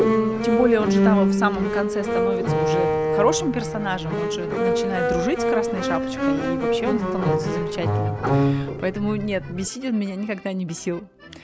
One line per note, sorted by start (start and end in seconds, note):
0.00 0.39 A3
0.39 0.81 A#3
0.83 1.63 G3
1.63 2.04 G#3
2.04 2.45 A#3
2.46 4.10 D#3
4.10 4.52 G#3
4.55 4.93 A#3
4.93 5.34 B3
5.35 5.76 A#3
5.77 6.17 C4
6.17 6.37 C#4
6.39 6.59 C4
6.59 6.80 A#3
6.85 6.99 G#3
6.99 7.20 F#3
7.24 7.44 D#3
7.44 7.83 G#3
7.83 8.24 G#2
8.26 8.67 C#3